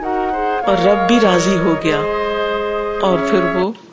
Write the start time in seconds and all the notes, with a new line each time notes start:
0.00 D#4 F#4 A#4 F#5
0.32 G#4 C5
0.61 A#3 A#4 C#5 F5
0.89 G#3
1.22 F#3 D#5
1.82 G#3 G#4 C5
3.03 C#4 C#5 E5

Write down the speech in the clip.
اور رب بھی راضی ہو گیا اور پھر وہ